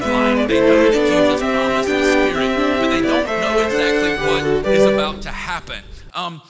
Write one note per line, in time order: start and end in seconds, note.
0.00 0.49 G#3
0.00 0.48 B3
0.00 0.46 B4
0.00 0.35 E5
0.36 0.47 D5
0.47 0.94 A3
0.47 0.92 E4
0.47 1.16 A4
0.47 0.92 C5
0.92 1.40 B3
0.92 1.38 D4
0.92 1.38 D5
1.16 3.24 G4
1.39 1.85 C4
1.39 1.87 C4
1.39 1.85 E5
1.85 2.30 B3
1.85 2.32 D4
1.85 2.32 G5
2.30 3.00 C4
2.30 2.56 C4
2.30 3.02 E5
2.56 2.78 D4
2.78 3.25 E4
3.02 3.24 B3
3.02 3.26 D5
3.24 3.70 A3
3.24 4.17 A4
3.24 4.17 C5
3.24 3.70 E5
3.70 4.16 D4
3.70 4.62 F#5
4.17 4.63 D3
4.17 4.40 G4
4.17 4.42 B4
4.41 4.63 F#4
4.41 4.63 A4
4.63 5.10 G3
4.63 5.09 G4
4.63 5.09 B4
4.63 5.09 D5